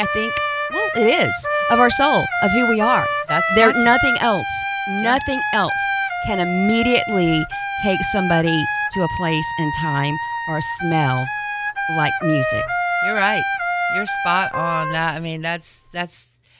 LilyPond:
\new Staff \with { instrumentName = "trumpet" } { \time 4/4 \tempo 4 = 128 d''4. dis''8 f''4 d''4 | g''4 f''4 d''4 e''4 | f''4 g''2 gis''4 | g''4 f''2. |
g''2 gis''4 ais''4~ | ais''2. g''4 | gis''4 g''4 dis''4 f''4 | g''4 f''4 g''4 c''4 | }